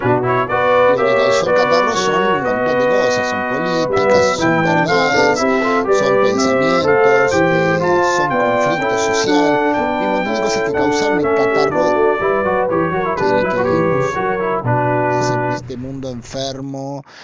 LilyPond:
<<
  \new Staff \with { instrumentName = "trumpet" } { \time 4/4 \tempo 4 = 123 b'8 cis''8 d''4 e''4 d''4 | cis''4 dis''2. | e''4 g''4 f''4 e''4 | d''4 e''4 f''4 g''4 |
a''4 g''2 fis''4 | g''2 fis''4 e''4 | d''2 cis''4 b'4 | cis''2 b'2 | }
  \new Staff \with { instrumentName = "horn" } { \time 4/4 fis'4 b'4 cis''4 b'4 | ais'4 b'2.~ | b'2 a'4 g'8 a'8 | b'4 c''2.~ |
c''4 d''4 a'2 | b'4 a'2~ a'8 g'8 | fis'4 b'4. ais'8 b'4~ | b'4 ais'4 fis'2 | }
  \new Staff \with { instrumentName = "trombone" } { \time 4/4 d'8 e'8 fis'4 g'4 fis'4~ | fis'1 | b4 e'8 d'8 c'8 d'8 e'8 f'8 | g'2 a'4 g'4 |
f'2 e'4 d'4~ | d'4 e'4 d'4 cis'4 | d'4 e'8 fis'8 g'8 fis'16 e'16 d'8 e'16 fis'16 | g'4 fis'8 e'8 d'2 | }
  \new Staff \with { instrumentName = "tuba" } { \time 4/4 b,4 b4 ais4 b4 | fis4 b2. | g8 fis8 e4 a8 b8 c'4 | g4 c'4 a4 e4 |
f'4 b4 cis'4 d'4 | b4 cis'4 d'4 a4 | b8 a8 g8 fis8 e8 fis8 g8 fis8 | e8 cis8 fis4 b,2 | }
>>